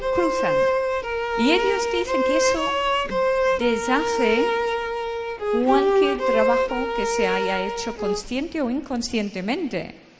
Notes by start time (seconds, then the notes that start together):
0.00 C5
1.02 A#4
2.05 C5
2.56 C#5
3.10 C5
3.59 A#4
5.38 G#4
5.67 G4
6.18 C5
6.68 A#4
7.96 G#4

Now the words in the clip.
Cruzan. Y ellos dicen que eso deshace cualquier trabajo que se haya hecho consciente o inconscientemente.